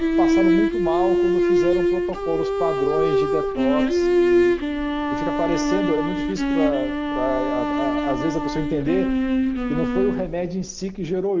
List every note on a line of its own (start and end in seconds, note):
0.00 0.71 E4
0.71 2.12 F4
2.14 3.55 G4
3.55 3.88 C4
3.88 4.59 F4
4.59 6.36 D4
6.37 6.72 C#4
6.72 8.84 D4
8.86 9.55 C4
9.55 10.26 B3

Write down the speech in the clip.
que passaram muito mal quando fizeram protocolos padrões de detox e, e fica parecendo, é muito difícil para, às vezes, a pessoa entender que não foi o remédio em si que gerou